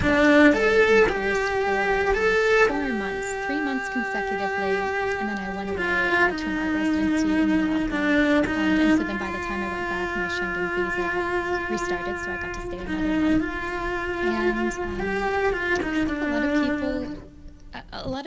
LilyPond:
\new Staff \with { instrumentName = "cello" } { \time 4/4 \tempo 4 = 112 d'4 a'4 g'2 | a'4 g'2.~ | g'2~ g'8. f'4 dis'16~ | dis'2~ dis'8. d'4 dis'16~ |
dis'8. f'2.~ f'16~ | f'1 | dis'4 f'2. | g'4 f'8 dis'8 d'2 | }